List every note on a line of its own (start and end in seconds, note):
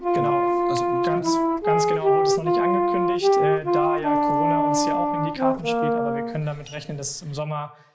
0.00 1.20 F4
1.20 1.60 E4
1.61 1.99 G#4
1.99 2.39 G4
2.40 3.19 F4
3.19 3.59 G4
3.61 3.99 F4
3.99 5.36 D4
5.36 5.56 C4
5.60 6.40 A#3